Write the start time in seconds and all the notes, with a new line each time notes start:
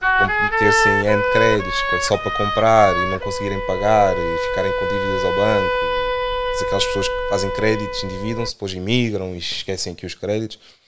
0.01 F#4
0.27 G#4
0.50 A4
1.07 B4
1.58 C#5
2.12 D#5
2.65 C#5
3.20 B4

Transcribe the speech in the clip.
meter-se em end créditos só para comprar e não conseguirem pagar e ficarem com dívidas ao banco e aquelas pessoas que fazem créditos, endividam-se, depois imigram e esquecem aqui os créditos.